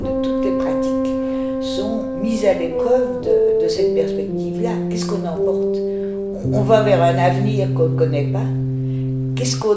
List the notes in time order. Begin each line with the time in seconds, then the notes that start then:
0.02 C4
2.69 B3
3.23 A3
3.75 G3
4.27 F3
5.34 G3
6.43 C3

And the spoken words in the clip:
de toutes les pratiques sont mises à l'épreuve de, cette perspective-là. Qu'est-ce qu'on emporte? On, va vers un avenir qu'on ne connaît pas. Qu'est-ce qu'on